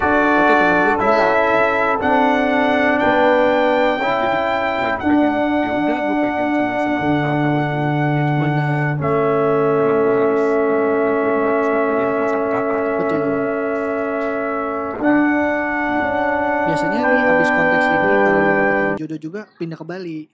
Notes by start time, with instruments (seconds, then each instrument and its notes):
0.00 tuba D4, trombone F#4, horn A4, trumpet D5
0.99 tuba C#4, trombone E4, trumpet E5
2.00 tuba C4, trombone D4, trumpet F#5
2.98 tuba B3, horn B4, trumpet G5
3.97 tuba C#4, trombone E4, horn A4
4.99 trombone D4, tuba D4, trumpet F#5
6.99 tuba D3
8.97 tuba A3, trombone C#4, trumpet E5
14.99 tuba D4, trombone D4, trumpet F#5
16.00 tuba C#4
16.97 tuba B3, horn B4, trumpet G5
18.01 tuba G3